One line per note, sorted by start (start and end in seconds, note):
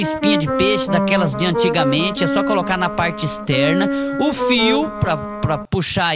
0.00 0.21 D#4
0.21 0.42 D4
0.45 0.86 C4
0.86 1.30 G3
1.31 1.53 G#3
1.53 1.74 A#3
1.75 1.97 C4
1.97 2.15 G#3
2.15 2.59 C#4
2.60 3.47 G#3
3.49 4.36 C#4
4.36 4.56 B3
4.56 4.78 A3
4.80 5.65 G#3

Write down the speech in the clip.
espinha de peixe daquelas de antigamente, é só colocar na parte externa, o fio para para puxar